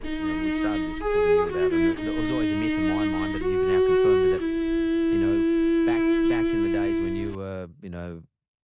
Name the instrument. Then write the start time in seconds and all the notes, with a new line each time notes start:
viola
0.04 D#4
1.00 G#4
1.49 F#4
1.71 E4
1.97 D#4
3.40 F#4
4.40 E4